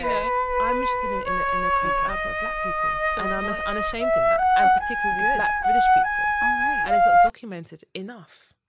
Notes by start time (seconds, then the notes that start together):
0.01 B4
1.25 C#5
2.08 D#5
3.98 E5
4.37 F#5
4.79 G#5
5.62 F#5
6.03 G#5
6.87 F5